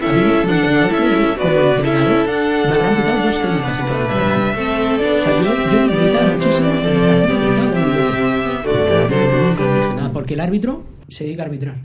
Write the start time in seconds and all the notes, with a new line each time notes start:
0.00 C#4 E4 A4 E5
0.44 D4 F#5
0.88 C#4 E4 E5
1.35 B3 F#4 B4 D5
1.82 C#4 E4 A4 E5
2.25 D4 F#5
2.73 D3
3.15 D4
3.42 C#4
3.62 B3 B4
3.89 A3
4.08 G3 E5
4.53 A3 C4 A4
4.97 B3 D4 D5
5.25 G4
5.43 C4 E5
5.87 G3 B3 D5
6.18 F3
6.38 E3 C4 C5
6.61 D5
6.82 F3 A4
7.27 G3 B3 G4
7.72 C3 C4 E5
8.44 B3
8.63 D3 A3 F#4 D5
8.88 E3 G4
9.07 F#3 D4 A4 C5
9.31 D3 F#4
9.56 G3 G4 B4